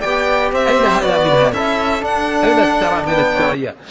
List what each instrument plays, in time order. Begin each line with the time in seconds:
0.00 cello B3, trombone G4, flute D5, violin G5
0.51 cello C4, flute C5, violin E5
1.01 cello B3, trombone F#4, flute B4, violin D5
1.52 cello C#4, trombone E4, flute A4, violin E5
2.01 trombone D4, cello D4, violin F#5
3.04 cello B3, flute B4, violin G5
3.33 flute C#5